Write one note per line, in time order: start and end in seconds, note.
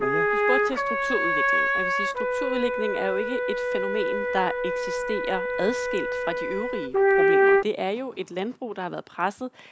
0.00 0.71 G#4
0.76 2.14 C#5
2.14 6.91 B4
6.93 7.63 G4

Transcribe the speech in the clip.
Maria? Du spurgte til strukturudvikling, og jeg vil sige, strukturudvikling er jo ikke et fænomen, der eksisterer adskilt fra de øvrige problemer. Det er jo et landbrug, der har været presset